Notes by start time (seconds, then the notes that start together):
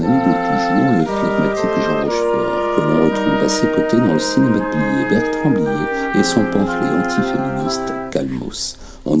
0.00 F3 C4 A4 F5
1.04 G3 G4 A#4 D#5
1.55 A3 C5
2.05 A#3 F4 A#4 D5
2.58 G#3
3.06 G3 D#4 D#5
3.59 D#3
4.10 G#3 C5
4.58 G#4
5.09 D#3 A#4
5.64 G4
5.88 C#4
6.11 F3 C4 G#4
6.65 F4
7.14 C3 G4
7.63 E4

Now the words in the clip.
ami de toujours, le flegmatique Jean Rochefort, que l'on retrouve à ses côtés dans le cinéma de Blier, Bertrand Blier et son pamphlet antiféministe Calmos. On